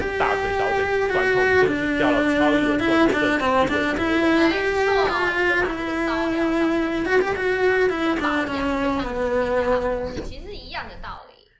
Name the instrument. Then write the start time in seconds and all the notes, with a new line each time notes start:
cello
0.00 G4
1.09 F#4
1.67 D4
2.79 E4
3.12 D4
3.39 C4
3.68 D4
3.97 E4
4.50 G4
5.08 F4
5.66 E4
7.05 F#4
7.21 G4
7.36 F#4
7.89 E4
8.19 D4
8.47 C#4
9.03 B3